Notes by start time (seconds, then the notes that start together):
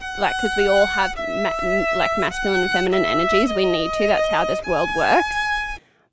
0.00 F#5
1.15 E5
2.30 F#5
2.92 E5
3.46 D#5
4.63 G#5